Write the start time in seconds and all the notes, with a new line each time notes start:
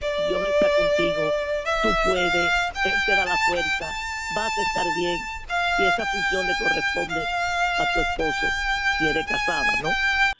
0.01 D5
1.65 E5
2.15 F5
2.74 G5
3.26 A5
3.55 G5
3.81 A5
5.49 F5
5.99 G5
7.09 F5
8.18 G5
9.27 G#5
9.84 G5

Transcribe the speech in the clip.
Dios está contigo, tú puedes, Él te da la fuerza, vas a estar bien. Y esa función le corresponde a tu esposo si eres casada, ¿no?